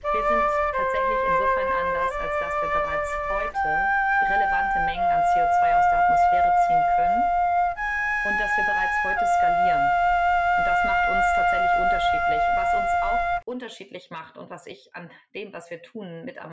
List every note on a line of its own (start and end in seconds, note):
0.03 0.72 D5
0.72 2.10 C5
2.10 3.51 D5
3.53 4.94 G5
4.94 7.76 F5
7.76 9.16 G#5
9.16 13.40 F5